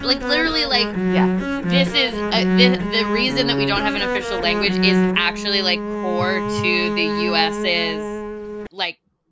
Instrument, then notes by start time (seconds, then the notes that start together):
cello
0.00 C#4
0.21 B3
0.48 A#3
0.70 G#3
0.95 F#3
1.39 C#4
1.63 F3
1.89 A#3
2.12 G#3
2.33 F#3
2.81 G#3
3.28 C#3
3.77 C#4
3.99 B3
4.21 A#3
4.43 G#3
4.67 F#3
5.14 G#3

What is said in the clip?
Like, literally, like, Yeah. this is uh, the the reason that we don't have an official language is actually like core to the US's like